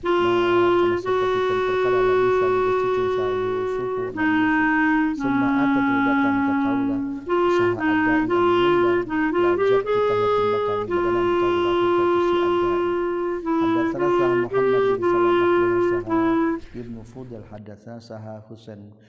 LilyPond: \new Staff \with { instrumentName = "clarinet" } { \time 4/4 \tempo 4 = 116 f'2 fis'2~ | fis'1 | dis'2 cis'2~ | cis'2 f'4 dis'4 |
f'4. dis'8 f'8 g'8 gis'4~ | gis'4 f'2.~ | f'2 e'4 f'4 | g'4 f'2 e'4 | }